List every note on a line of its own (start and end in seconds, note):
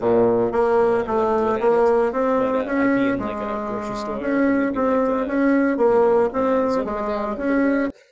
0.00 0.51 A#2
0.51 1.04 A#3
1.06 1.59 A3
1.60 2.12 A#3
2.12 2.65 C4
2.65 3.18 C#4
3.18 4.20 G#3
4.20 4.72 C#4
4.75 5.27 C4
5.27 5.77 C#4
5.77 6.29 A#3
6.32 6.84 C4
6.84 7.37 G#3
7.37 7.89 C#4